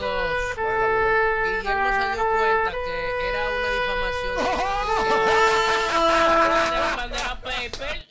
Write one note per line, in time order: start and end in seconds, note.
0.00 0.54 B4
0.56 1.64 A4
1.64 2.16 G4
2.16 2.70 A4
2.72 4.86 B4
4.87 5.91 A4
5.91 6.98 E4